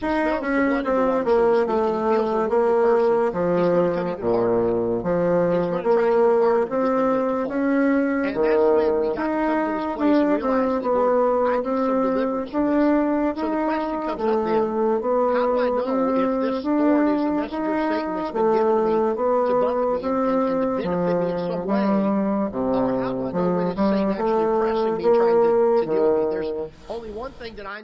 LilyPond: \new Staff \with { instrumentName = "bassoon" } { \time 4/4 \tempo 4 = 72 dis'8 cis'8 c'8 ais8 a4 ais4 | f4 ais,4 f4 ais4 | c'4 cis'4 dis4 dis'4 | d'8 c'8 b4 c'4 d'4 |
dis'4 a4 b4 c'4 | d'4 dis'4 a4 b4 | c'4 f4 g4 c4 | f8 g8 a4 ais4 dis4 | }